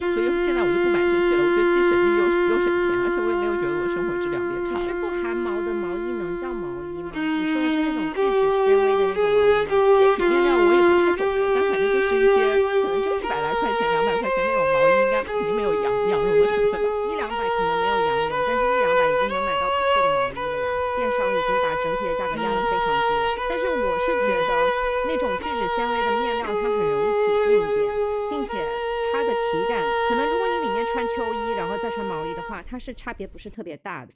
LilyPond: \new Staff \with { instrumentName = "violin" } { \time 4/4 \tempo 4 = 59 f'1~ | f'2. dis'4 | g'4 gis'8 g'8 f'4 g'4~ | g'4 ais'4 c''4 gis'4~ |
gis'4 ais'4 b'4 cis''4 | b'2 ais'4 b'4~ | b'4 ais'4 gis'2 | ais'1 | }